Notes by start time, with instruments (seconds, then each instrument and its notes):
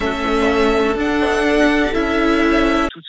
0.00 cello A3, viola C#4, violin A4 E5
0.94 cello D4, viola D4, violin F#5
1.93 cello C#4, viola E4, violin E5